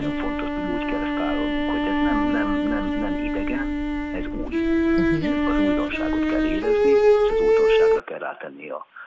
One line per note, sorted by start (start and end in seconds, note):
0.00 4.52 D4
4.52 5.21 E4
5.21 5.91 D4
5.92 6.62 D#4
6.62 7.30 G#4
7.30 7.99 A4